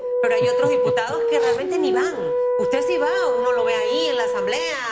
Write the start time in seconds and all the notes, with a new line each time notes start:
0.00 B4
1.09 A#4
1.59 F#4
2.11 B4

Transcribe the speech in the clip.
Pero hay otros diputados que realmente ni van. Usted sí va, uno lo ve ahí en la asamblea,